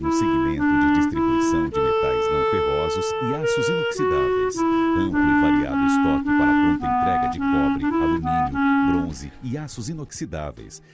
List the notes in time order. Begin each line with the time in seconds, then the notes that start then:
0.00 E4
0.55 D4
1.11 E4
1.71 A4
3.39 A#4
3.95 F#4
4.54 E4
5.09 D4
5.66 C#4
6.23 D4
6.78 B3
7.36 C#4
7.79 D4
7.90 E4
8.21 B3
8.50 C#4